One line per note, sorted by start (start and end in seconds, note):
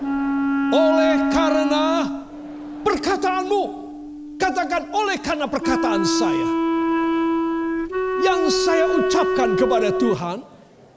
0.00 2.22 C#4
2.22 5.61 D4
5.61 7.87 E4
7.89 10.16 F#4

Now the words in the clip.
oleh karena perkataanmu. Katakan oleh karena perkataan saya. Yang saya ucapkan kepada Tuhan